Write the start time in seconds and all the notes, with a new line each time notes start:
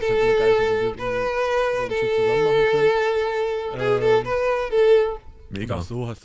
0.00 A4
0.98 B4
1.89 A4
3.78 G#4
4.00 A4
4.24 B4
4.70 A4